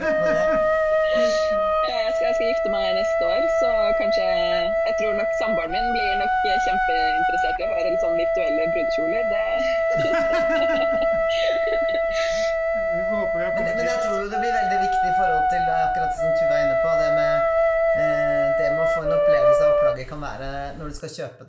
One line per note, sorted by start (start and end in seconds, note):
0.00 1.90 D#5
1.90 5.68 E5
5.68 7.58 F#5
7.59 14.26 E5
14.30 16.16 F#5
16.16 19.02 E5
19.03 19.98 D5